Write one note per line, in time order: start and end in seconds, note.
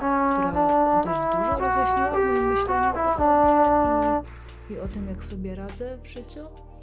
0.00 0.53 C#4
0.53 1.05 D4
1.05 1.58 E4
1.59 2.12 F#4
2.13 2.66 G4
2.67 2.94 F#4
2.95 3.17 E4
3.17 4.24 D4